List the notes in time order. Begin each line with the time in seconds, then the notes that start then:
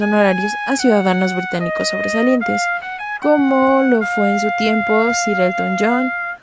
0.00 G#5
0.79 F#5
1.59 D#5
2.40 F5
2.81 F#5
2.99 G#5
3.21 F#5
4.00 F5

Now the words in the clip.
honorarios a ciudadanos británicos sobresalientes, como lo fue en su tiempo Sir Elton John